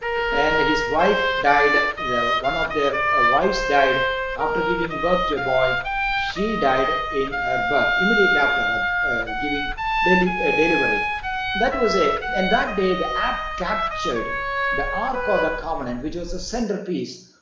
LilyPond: \new Staff \with { instrumentName = "oboe" } { \time 4/4 \tempo 4 = 123 ais'2 c''4 d''4 | dis''4 f''8 dis''8 d''4 c''4~ | c''4 ais'4 dis''4 f''4 | g''4 dis''2 f''4~ |
f''2. fis''4 | a''4 gis''2 fis''4 | e''4 fis''4 dis''2 | e''8 dis''8 cis''2 b'4 | }